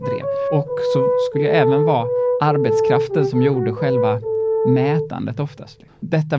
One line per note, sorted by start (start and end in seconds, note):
0.00 0.21 B4
0.21 0.65 C#5
0.66 1.32 B4
1.32 1.98 A4
1.99 2.43 B4
2.43 3.09 A4
3.09 3.31 G4
3.32 3.53 A4
3.53 3.75 F#4
3.76 4.21 B4
4.22 5.11 A4